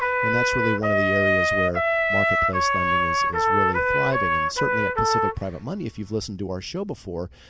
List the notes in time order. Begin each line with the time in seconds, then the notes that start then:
0.00 B4
0.82 D#5
1.74 E5
2.52 C#5
3.33 A4
3.73 B4
4.11 C#5
4.56 B4
4.96 A4